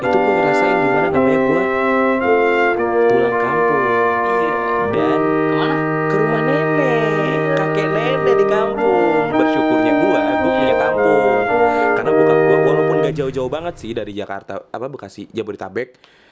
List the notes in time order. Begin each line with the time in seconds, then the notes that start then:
0.00 B3 D4 G4 F5
1.12 C4 E5
2.20 A3 F4 F5
2.75 A#3 D5
3.30 F4 A#4
4.89 D#3 G4
4.97 D#5
8.22 G3
8.74 A#3 D4 F5
9.30 D#4 G5
9.84 D4
10.39 C4 C5
10.67 A#3
10.93 G#3 F5
11.46 A#3 D4 A#4
11.77 G#4
12.02 D#3 A#3 G4 D#5